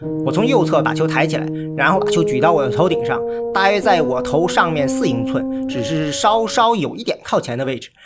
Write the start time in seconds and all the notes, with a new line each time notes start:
0.01 D#3
1.91 G#3
2.84 A#3
3.81 B3
4.77 C4
5.70 C#4